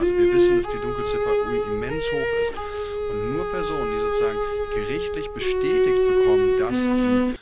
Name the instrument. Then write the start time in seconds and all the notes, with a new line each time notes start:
viola
0.00 F4
0.64 G#4
1.89 A#4
2.55 G#4
5.40 F#4
6.69 B3